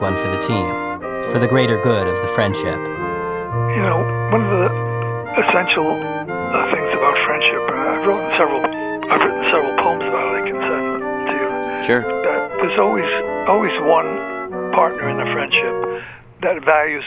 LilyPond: <<
  \new Staff \with { instrumentName = "trumpet" } { \time 4/4 \tempo 4 = 120 dis''4 f''4 dis''2 | d''4 c''2 d''4~ | d''2~ d''8 f''4 g''8~ | g''8 f''4 dis''4 d''4 g''8~ |
g''4. a''8 ais''8 g''4. | f''4 e''4 d''4 g''4 | f''4 e''8 f''8 e''4. d''8 | e''4 d''2 cis''4 | }
  \new Staff \with { instrumentName = "horn" } { \time 4/4 ais'2 c''2 | ais'2 a'4 ais'4~ | ais'1~ | ais'8 a'8 b'8 c''4 ais'4.~ |
ais'4. gis'8 g'2~ | g'1 | c''4 b'2 a'4 | g'8 fis'4. f'4 fis'4 | }
  \new Staff \with { instrumentName = "trombone" } { \time 4/4 g'4 f'4 g'4 f'4~ | f'4 g'4 f'2~ | f'2~ f'8 d'4 dis'8 | d'8 c'4 f'2 dis'8~ |
dis'2~ dis'8 d'4.~ | d'4 c'4 d'2 | c'8 d'8 e'8 f'8 e'8 d'8 c'4 | cis'4 fis4 gis4 ais4 | }
  \new Staff \with { instrumentName = "tuba" } { \time 4/4 dis'4 d'4 c'8 ais8 a4 | ais4 dis4 f4 ais,4~ | ais,2~ ais,8 ais4 dis8~ | dis8 f8 g8 a4 ais4 dis'8~ |
dis'2~ dis'8 b4.~ | b8 g8 c'2 b4 | a4 g4 gis4 a4 | ais4 b4 b,4 fis4 | }
>>